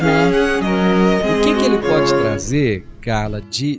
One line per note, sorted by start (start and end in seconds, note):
0.00 0.59 C#4
0.00 1.21 C#4
0.00 0.62 G#4
0.00 0.30 F5
0.32 0.61 F#5
0.59 1.19 F#3
0.59 1.23 A#4
0.59 1.81 D#5
1.21 1.82 G#3
1.21 1.79 C4
1.21 1.53 G#4
1.54 1.83 F#4
1.79 2.42 C#3
1.79 2.39 G#3
1.79 2.43 F4
1.79 2.42 C#5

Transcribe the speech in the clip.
né? O que que ele pode trazer, Carla, de,